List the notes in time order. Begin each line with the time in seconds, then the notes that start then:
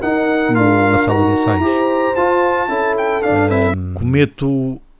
0.00 D#4 A#4 F#5
0.54 D4 F4 F5
1.08 D#4 F#4 A#5
1.59 E4 G4 C5
2.15 F4 A5
2.68 C#4 E4 A4
2.97 G5
3.22 D4 F5
3.49 C4 E4 E5